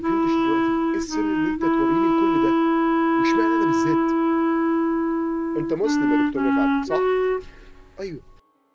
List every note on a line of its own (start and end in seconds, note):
0.00 1.05 E4
1.06 1.58 D#4
1.58 5.79 E4
5.81 6.32 D4
6.32 6.84 C#4
6.87 7.39 F#4